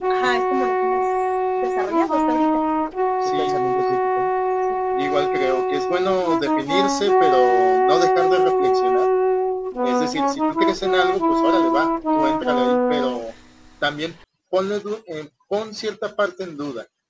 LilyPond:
\new Staff \with { instrumentName = "saxophone" } { \time 4/4 \tempo 4 = 145 fis'1~ | fis'8 e'8 dis'2 fis'4~ | fis'1~ | fis'2. e'8 dis'8 |
cis'4 fis'2.~ | fis'2.~ fis'8 b8~ | b8 cis'8 dis'8 e'8 fis'4 e'4~ | e'4 dis'4 b2 | }